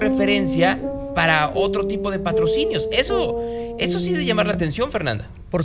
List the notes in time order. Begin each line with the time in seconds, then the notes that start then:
0.00 C4
0.80 C#4
1.53 G3
2.30 A3
3.08 A#3
3.82 F3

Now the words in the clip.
referencia para otro tipo de patrocinios. Eso, eso sí es de llamar la atención, Fernanda. Por